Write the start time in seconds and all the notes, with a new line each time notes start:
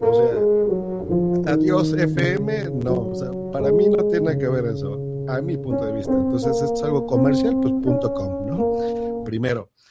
0.01 A#3
0.34 G#3
0.69 F#3
1.09 F3
1.44 D#3
2.15 C#3
2.87 F#3
3.59 G#3
4.27 C#3
5.69 C#4
6.07 C4
6.42 A#3
7.13 C4
7.86 C#4
8.57 A#3